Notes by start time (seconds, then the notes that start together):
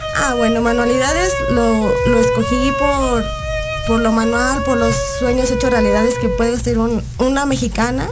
0.00 D#5
0.65 C#5
1.81 B4
2.40 C#5
3.00 D#5
4.20 C#5
5.36 B4